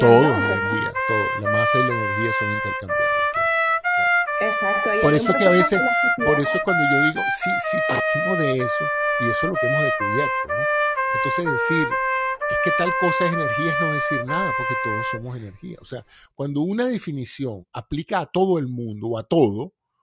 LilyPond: \new Staff \with { instrumentName = "trumpet" } { \time 4/4 \tempo 4 = 126 ais'2 c''4 d''4 | c''2 d''4 e''4 | f''4 d''2 e''4 | f''4 d''8 dis''8 f''4 g''8 f''8 |
dis''2 d''2 | dis''4 c''4 d''4 c''4 | ais'4 c''4 d''4 c''4 | d''2 c''2 | }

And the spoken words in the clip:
Todo es energía, todo. La masa y la energía son intercambiables, claro. Exacto. por eso que a veces, por eso es cuando yo digo, si, si partimos de eso, y eso es lo que hemos descubierto, ¿no? Entonces decir, es que tal cosa es energía es no decir nada, porque todos somos energía. O sea, cuando una definición aplica a todo el mundo o a todo,